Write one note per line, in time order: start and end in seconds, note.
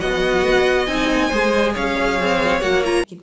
0.00 0.87 B3
0.00 0.87 F#4
0.00 1.29 D#5
0.00 0.85 F#5
0.85 1.30 C4
0.85 1.30 D#4
0.85 1.72 G#5
1.29 1.75 G#3
1.29 2.61 G#4
1.29 1.72 C5
1.73 2.19 C#4
1.73 3.03 C#5
1.73 2.61 F5
2.19 2.60 C4
2.60 3.04 A#3
2.60 2.83 F#4
2.60 2.83 F#5
2.84 3.04 F4
2.84 3.04 A#5